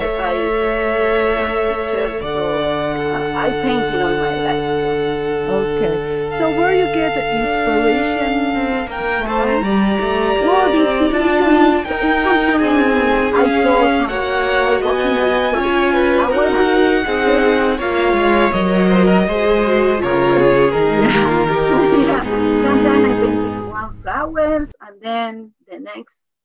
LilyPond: <<
  \new Staff \with { instrumentName = "violin" } { \time 4/4 \tempo 4 = 81 e''2. fis''4~ | fis''1~ | fis''8 f''2.~ f''8 | g''8 a''16 ais''2~ ais''16 a''4 |
g''4 gis''4 f''4 fis''4 | gis''2 fis''2 | f''4 dis''2 cis''4 | ais'2 gis'2 | }
  \new Staff \with { instrumentName = "violin" } { \time 4/4 cis''2. d''4 | a'1~ | a'1 | ais'8 c''8 d''2. |
ais'4 gis'2 cis''4 | dis''4 cis''8 b'8 ais'4 gis'4 | cis''4. c''16 ais'16 c''4 ais'8 gis'8~ | gis'8 g'16 f'16 g'4 dis'2 | }
  \new Staff \with { instrumentName = "viola" } { \time 4/4 a'1 | d'1~ | d'1~ | d'4 g'2 f'4 |
dis'2 cis'4 fis'4~ | fis'4 f'4 fis'4 dis'4 | f'4 ais'4 gis'8 fis'8 f'4 | dis'8 ais8 dis'8 cis'8 b2 | }
  \new Staff \with { instrumentName = "cello" } { \time 4/4 a2. d4~ | d1~ | d2 d'4. c'8 | ais8 a8 g8 a8 ais8 c'8 d'4 |
dis'4 c'4 cis'4 ais4 | b4 cis'4 dis'4 c'4 | ais8 gis8 fis4 gis4 cis4 | dis2 gis,2 | }
>>